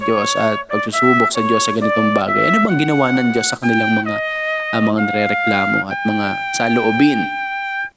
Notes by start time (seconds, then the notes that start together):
0.00 C#5
0.69 D5
0.92 E5
1.34 C#5
1.80 D5
2.27 E5
2.68 F#5
3.62 G5
4.05 D#5
4.97 F5
5.89 G5